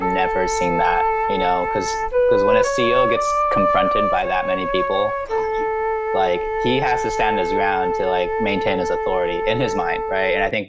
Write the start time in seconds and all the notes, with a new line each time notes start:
0.00 A4
2.11 B4
2.63 C#5
3.14 D5
4.22 C#5
5.28 A4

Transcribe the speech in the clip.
never seen that, you know, because because when a CEO gets confronted by that many people, like he has to stand his ground to like maintain his authority in his mind, right? And I think